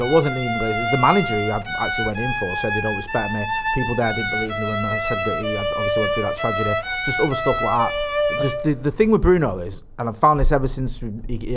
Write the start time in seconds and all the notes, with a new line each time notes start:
0.00 F#5
0.22 F5
1.64 F#5
2.14 G#5
3.07 A5
4.01 F#5
4.49 E5
5.42 D5
6.37 E5
6.82 F#5
7.30 E5
7.78 D5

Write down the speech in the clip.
It wasn't even the Glazers. It was the manager who had actually went in for said they don't respect me. People there didn't believe me when I said that he had obviously went through that tragedy. Just other stuff like that. Just the, the thing with Bruno is, and I've found this ever since he, he